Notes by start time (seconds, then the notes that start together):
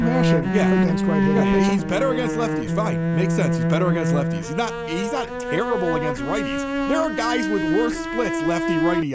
0.00 E3
0.44 F#3
0.90 G3
1.77 D#3
2.66 E3
4.42 A#3
5.27 B3
6.16 C#4
7.03 D#4
7.93 E4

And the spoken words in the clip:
mashing yeah. against right-handed yeah, pitching. He's better against lefties. Fine, makes sense. He's better against lefties. He's not. He's not terrible against righties. There are guys with worse splits lefty righty